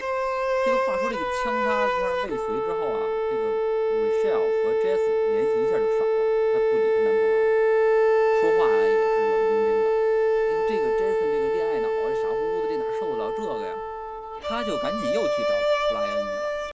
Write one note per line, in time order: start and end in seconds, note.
0.00 1.13 C5
1.13 2.28 B4
2.29 14.41 A4
14.42 16.72 D5